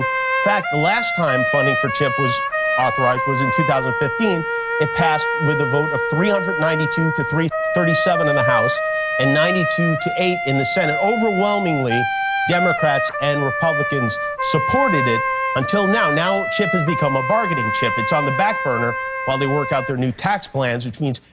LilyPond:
\new Staff \with { instrumentName = "trumpet" } { \time 4/4 \tempo 4 = 96 c''4 f''4 dis''4 cis''4 | dis''8 cis''8 c''4 ais'2~ | ais'1 | dis''4 d''4 dis''2 |
f''2. g''4 | f''8 dis''8 d''2 c''4~ | c''4 d''4 e''4 c''4~ | c''1 | }